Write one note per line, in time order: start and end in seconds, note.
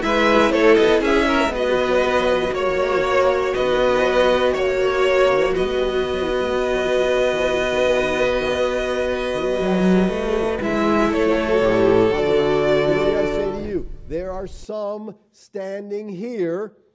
0.00 0.51 G#3
0.00 1.51 E4
0.00 0.52 B4
0.00 0.51 E5
0.51 0.76 A3
0.51 1.00 A4
0.51 0.75 C#5
0.75 1.00 B3
0.75 1.00 D#5
1.00 1.48 C#4
1.00 1.26 G#4
1.00 1.54 E5
1.26 1.51 A#4
1.48 2.49 B3
1.48 10.61 F#4
1.48 2.54 B4
1.55 2.53 D#5
2.52 3.53 A#3
2.52 3.53 C#5
2.52 3.55 C#5
3.53 4.54 B3
3.53 4.53 B4
3.53 4.53 D#5
4.53 5.55 A#3
4.53 5.53 C#5
4.53 5.54 C#5
5.55 9.59 B3
5.55 11.07 B4
5.55 10.59 D#5
9.60 10.08 F#3
10.08 10.58 A3
10.61 11.11 G#3
10.61 11.49 E4
10.61 11.13 E5
11.07 11.59 A3
11.07 13.59 A4
11.13 12.13 C#5
11.50 11.62 F#4
11.59 12.09 A2
11.59 12.13 G4
12.11 13.62 D3
12.11 13.64 F#4
12.11 13.65 D5